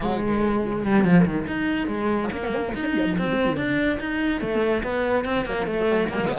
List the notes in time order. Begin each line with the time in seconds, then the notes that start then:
0.01 G#3
0.85 G3
1.04 F3
1.25 D#3
1.47 D#4
1.87 G#3
2.32 A#3
2.74 D#4
3.18 C4
3.56 D4
4.00 D#4
4.40 A3
4.83 B3
5.24 C4
5.45 A#3
5.66 A3
6.08 A#3